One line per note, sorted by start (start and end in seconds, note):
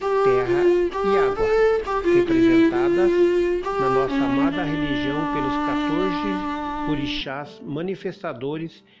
0.01 0.45 G4
0.45 0.90 F4
0.92 1.36 G4
1.36 1.81 A4
1.85 2.04 G4
2.04 2.26 F4
2.27 2.71 E4
2.71 3.62 F4
3.64 4.08 G4
4.08 4.51 C#4
4.51 7.21 D4